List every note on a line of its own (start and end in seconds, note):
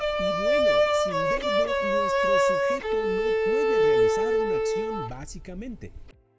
0.00 1.11 D5
1.11 1.39 C#5
1.42 1.66 D5
1.66 2.79 C#5
2.82 5.08 A4